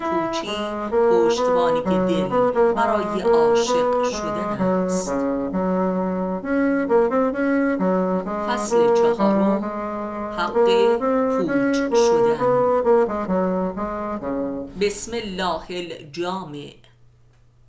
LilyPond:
\new Staff \with { instrumentName = "bassoon" } { \time 4/4 \tempo 4 = 131 e'4 gis4 ais4 b4 | fis4 b8 ais8 gis4 ais4 | b4 gis4 fis4 cis4 | fis2 cis'4 ais8 c'8 |
cis'4 fis4 gis4 ais4 | g4 gis2 ais4 | c'4 cis'4 ais4 b4 | ais8 gis8 fis4 gis4 cis4 | }